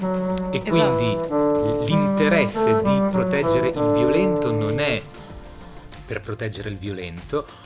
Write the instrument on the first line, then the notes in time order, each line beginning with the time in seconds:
bassoon
0.00 F#3
0.68 E3
1.28 D3
1.89 G3
2.54 A3
2.83 G3
3.12 F#3
3.40 E3
3.74 D3